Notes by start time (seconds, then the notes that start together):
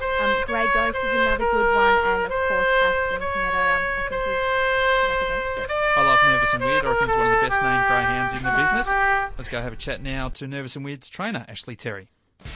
0.00 C5
0.47 C#5
0.93 C5
1.39 A#4
2.29 C5
3.20 C#5
4.11 C5
5.68 D5
6.60 C5
6.85 A#4
7.07 A4
7.49 G4
8.43 F#4
8.85 G4